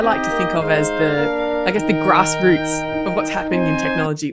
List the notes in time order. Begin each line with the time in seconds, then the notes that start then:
0.00 C4 D#4 G4 D#5
0.29 A#3
0.59 G#3 C5 F5
1.16 A#3 D4 A#4
1.74 D#3 D#4 G5
2.92 D#4
3.50 C4 C5 G#5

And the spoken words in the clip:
like to think of as the, I guess, the grassroots of what's happening in technology.